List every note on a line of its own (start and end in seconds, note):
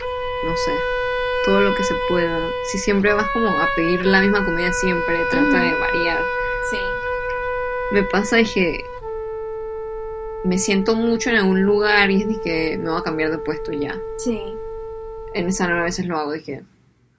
0.00 3.00 B4
3.05 4.04 C#5
4.04 9.01 B4
9.01 15.99 A4